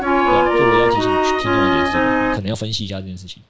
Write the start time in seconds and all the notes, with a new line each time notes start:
0.00 C#4 F4 C#5 G#5
0.25 B3
0.44 D5 A#5
0.51 A#3
0.94 D#4 F#4 D#5
1.42 C#4 F4 G#5
1.90 C4 D#4